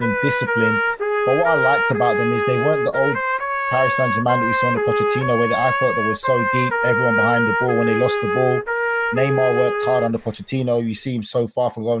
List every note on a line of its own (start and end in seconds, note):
0.00 0.47 B4
0.47 0.96 A#4
0.99 1.44 G#4
1.44 1.93 A#4
1.94 2.91 G#4
2.93 3.14 A#4
3.14 3.39 C5
3.39 4.24 C#5
4.28 4.76 C5
4.76 5.21 G#4
5.21 6.18 C#5
6.23 6.70 C5
6.70 7.67 A#4
7.67 8.65 G#4
8.66 9.15 A#4
9.15 10.13 G#4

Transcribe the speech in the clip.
and disciplined. But what I liked about them is they weren't the old Paris Saint Germain that we saw in the Pochettino, where I felt that was so deep, everyone behind the ball when they lost the ball. Neymar worked hard under Pochettino. You see him so far from goal.